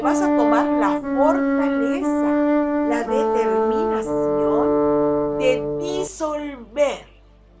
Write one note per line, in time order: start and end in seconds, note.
0.00 1.01 D4
1.01 2.00 C#4
2.00 3.01 D4
3.06 4.04 A3
4.04 6.07 D3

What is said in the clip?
vas a tomar la fortaleza, la determinación de disolver